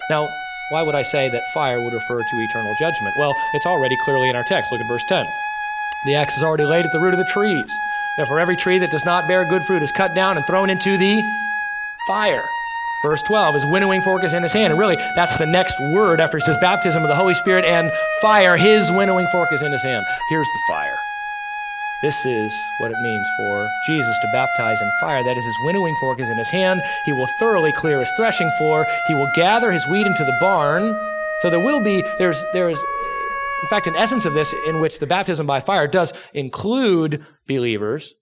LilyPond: \new Staff \with { instrumentName = "trumpet" } { \time 4/4 \tempo 4 = 55 fis''2 gis''4 a''4 | gis''2 fis''4 gis''4~ | gis''2. ais''4 | gis''4 fis''2 f''4 |
dis''4 f''4 fis''8 ais''8 gis''4~ | gis''4 fis''4 f''4 ais''4 | gis''4. fis''8 f''4 fis''8 f''8 | dis''2 cis''2 | }